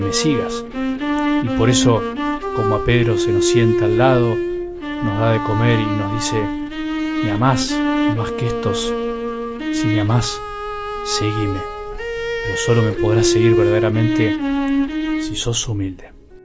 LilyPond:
\new Staff \with { instrumentName = "viola" } { \time 4/4 \tempo 4 = 125 ais4. c'8 d'4 c'4 | ais8 d'8 g'4 f'2~ | f'2 d'2~ | d'2 dis'4. c'8 |
d'4 ais2. | dis'4 gis'2.~ | gis'4 ais'2 f'4~ | f'4 dis'4 cis'4 dis'4 | }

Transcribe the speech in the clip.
me sigas. Y por eso, como a Pedro se nos sienta al lado, nos da de comer y nos dice, ¿me amás más que estos? Si me amás, seguime. Pero solo me podrás seguir verdaderamente si sos humilde.